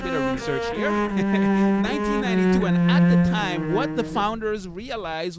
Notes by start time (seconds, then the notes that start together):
0.00 C4
0.38 A#3
0.75 G#3
1.09 G3
1.86 G#3
2.24 F#3
2.62 F3
3.39 D#3